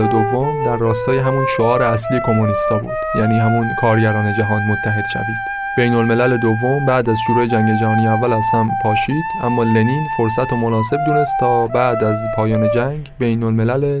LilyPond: \new Staff \with { instrumentName = "flute" } { \time 4/4 \tempo 4 = 149 g'4 a'4 b'4 c''4 | d''4 e''4 d''4 dis''4 | f''4 g''2.~ | g''1~ |
g''4. a''4 g''4.~ | g''8 a''4 g''4 a''4.~ | a''2~ a''8 b''8 f''4 | g''4 e''2 d''4 | }